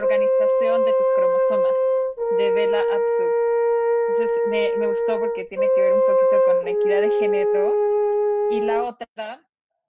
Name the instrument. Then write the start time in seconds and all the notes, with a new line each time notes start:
horn
0.00 C5
2.17 A#4
5.55 C5
6.63 G#4